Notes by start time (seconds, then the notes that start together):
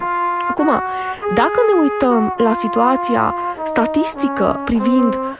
0.00 F4
0.58 F#4
1.21 G#4
2.09 F#4
2.38 F4
3.56 D#4
4.14 C#4
4.78 C4